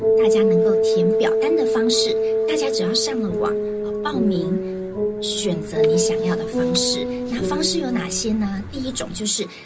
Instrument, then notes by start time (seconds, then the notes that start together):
tuba
0.00 A3
3.30 G#3
4.12 F#3
4.94 G#3
5.74 A3
6.52 B3
7.39 F#3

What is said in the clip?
大家能够填表单的方式，大家只要上了网啊，报名。选择你想要的方式，那方式有哪些呢？第一种就是